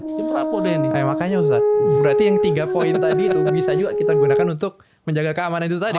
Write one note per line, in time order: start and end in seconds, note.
0.00 1.27 D#4
1.27 2.55 G#4
2.55 3.84 F#4
3.85 4.50 G#4